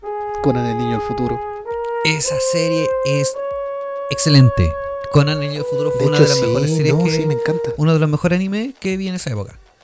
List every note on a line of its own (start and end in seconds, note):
0.02 1.65 G#4
1.65 2.21 A#4
2.24 3.33 C5
3.33 5.56 C#5
5.56 6.67 B4
6.68 7.79 A#4